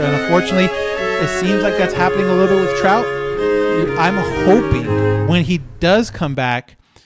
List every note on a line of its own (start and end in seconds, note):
0.00 0.49 C4
0.00 0.24 A4
0.00 0.48 D#5
0.00 0.48 F#5
0.24 0.96 G#4
0.48 0.97 C#4
0.48 1.44 C#5
0.48 0.72 E5
0.73 0.96 D#5
0.96 1.44 F#3
0.96 1.20 A4
0.96 1.45 E5
1.20 1.44 F#4
1.44 1.92 G#3
1.44 1.68 D#4
1.44 1.92 C5
1.44 1.92 D#5
1.68 1.80 G#4
1.81 1.92 F#4
1.92 3.37 C#3
1.92 3.37 F4
1.92 4.33 G#4
1.92 3.37 C#5
3.37 3.84 G#3
3.37 3.87 D#4
3.37 3.85 C5
3.84 4.32 C#3
3.84 4.31 F4
3.84 4.83 A#4
4.31 4.84 D#3
4.31 4.55 D#4
4.31 4.81 G4
4.60 4.84 C#4
4.83 5.34 G#2
4.83 5.33 C4
4.83 5.34 D#4
4.83 5.31 G#4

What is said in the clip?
And unfortunately, it seems like that's happening a little bit with Trout. I'm hoping when he does come back,